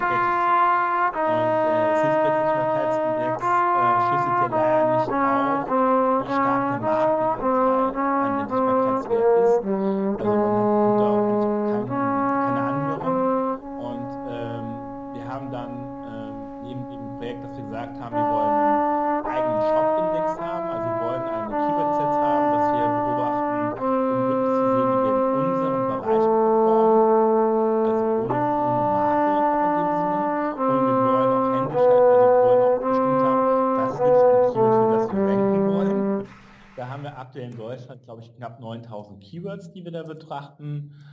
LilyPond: \new Staff \with { instrumentName = "trombone" } { \time 4/4 \tempo 4 = 53 f'4 dis'2 f'4 | dis'8 cis'8 c'8 cis'8 dis'8 c'8 cis'8 c'8 | ais8 g8 gis4. cis'4 c'8 | cis'1 |
d'4 dis'4 e'4 d'4~ | d'4 c'2 a4~ | a4 d'2 c'4 | b4 c'4 b8 a8 g4 | }